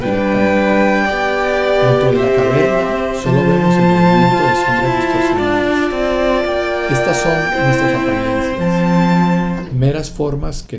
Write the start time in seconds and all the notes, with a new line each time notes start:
0.00 G3 D4 B4 G5
1.04 B3 G4 D5
2.13 C4 C5 E5
3.23 F3 F4 A5
4.31 F4
4.83 E4
5.37 D4 D5
5.91 C4
6.44 A#3 G5
7.52 C4 E4 C5
8.57 F3 C4 A5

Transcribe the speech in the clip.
directamente. Dentro de la caverna solo vemos el movimiento de sombras distorsionadas. Estas son nuestras apariencias, meras formas que